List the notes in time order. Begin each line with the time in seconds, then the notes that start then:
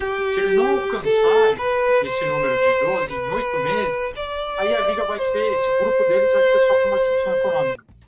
0.00 G4
1.04 A4
1.58 B4
2.04 C5
3.09 B4
4.16 D5
5.17 C5